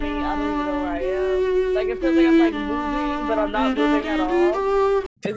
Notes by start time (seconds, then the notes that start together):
0.00 D4
1.00 F#4
2.01 E4
2.52 D4
3.55 C4
3.76 D4
4.03 D#4
4.29 F4
4.53 G4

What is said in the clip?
me. I don't even know where I am. Like it feels like I'm like moving, but I'm not moving at all. Is